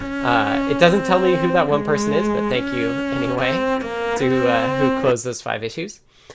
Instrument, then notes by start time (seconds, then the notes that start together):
cello
0.00 C#4
0.84 C4
1.70 G#3
2.54 C#4
3.38 C4
3.81 A#3
4.20 C4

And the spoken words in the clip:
Uh, it doesn't tell me who that one person is, but thank you anyway to uh, who closed those five issues.